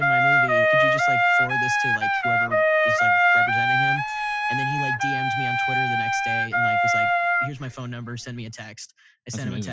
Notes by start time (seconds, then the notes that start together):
0.00 F5
0.48 D#5
0.98 F5
1.48 G#5
2.00 G5
2.23 F5
2.50 D#5
2.98 F5
3.47 G5
3.97 G#5
4.99 G5
6.51 F5